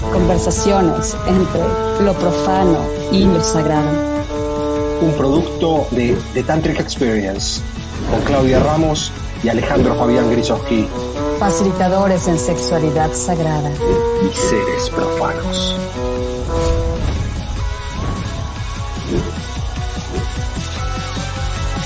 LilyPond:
\new Staff \with { instrumentName = "bassoon" } { \time 4/4 \tempo 4 = 113 a,4 a4 gis4 a4 | d2 a4 d'4 | d2. a4~ | a1~ |
a2~ a8 d4. | cis8 b,8 d8 e8 fis4 b,4~ | b,2 ais4 b4 | e4 fis4 b,4 e4 | }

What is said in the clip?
Conversaciones entre lo profano y lo sagrado. Un producto de The Tantric Experience con Claudia Ramos y Alejandro Fabián Grisowski Facilitadores en sexualidad sagrada. y seres profanos.